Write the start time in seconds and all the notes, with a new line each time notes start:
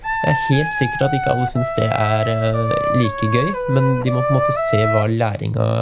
0.02 A5
0.51 G#5
0.99 F#5
1.54 E5
2.53 D5
3.03 C#5
3.53 B4
4.05 D5
4.56 E5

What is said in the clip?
det er helt sikkert at ikke alle syns det er eh, like gøy, men de må på en måte se hva læringa